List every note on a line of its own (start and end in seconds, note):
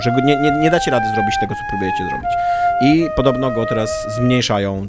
0.00 0.73 F5
0.74 1.47 G5
1.48 2.21 G#5
2.22 2.95 F5
2.97 4.40 D#5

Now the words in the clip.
że nie, nie, nie dacie rady zrobić tego, co próbujecie zrobić. I podobno go teraz zmniejszają